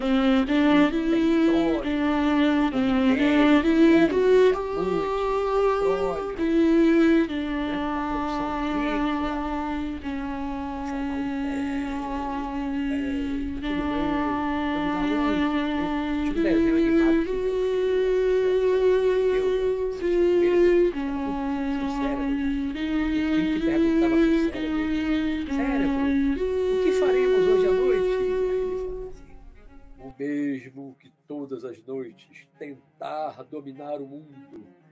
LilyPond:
\new Staff \with { instrumentName = "viola" } { \time 4/4 \tempo 4 = 66 c'8 d'8 e'4 d'4 c'8 d'8 | e'8 fis'8 g'2 e'4 | d'2. cis'4~ | cis'2. d'4~ |
d'2 e'4 fis'4~ | fis'2 f'4 cis'4~ | cis'4 dis'4 e'4 dis'4 | cis'4 fis'2. | }